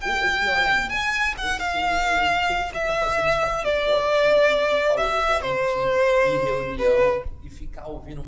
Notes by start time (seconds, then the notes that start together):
0.00 G5
0.89 G#5
1.37 F#5
1.59 F5
2.74 E5
3.64 D5
4.97 E5
5.41 C5
6.78 B4